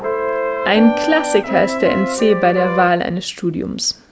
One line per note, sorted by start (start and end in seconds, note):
0.00 0.73 A3
0.00 0.72 E4
0.00 0.72 C5
0.00 0.73 C5
0.72 1.46 B3
0.72 1.44 D4
0.72 1.45 D5
0.72 1.43 G5
1.43 2.17 C4
1.43 1.82 E4
1.43 2.53 C5
1.43 2.15 E5
1.83 2.17 F4
2.17 2.89 G3
2.17 2.53 G4
2.17 2.89 D5
2.53 2.89 F4
2.53 2.89 B4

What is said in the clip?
Ein Klassiker ist der NC bei der Wahl eines Studiums.